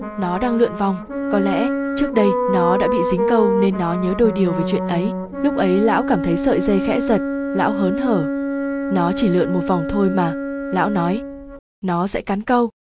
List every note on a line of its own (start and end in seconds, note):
0.00 1.05 G#3
1.08 2.12 C#4
2.12 3.15 B3
3.15 3.68 A#3
3.71 4.22 G#3
4.22 5.27 F#3
5.31 11.59 C#4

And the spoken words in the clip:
nó đang lượn vòng. Có lẽ, trước đây, nó đã bị dính câu nên nó nhớ đôi điều về chuyện ấy. Lúc ấy lão cảm thấy sợi dây khẽ giật, lão hớn hở. Nó chỉ lượn một vòng thôi mà, lão nói nó sẽ cắn câu.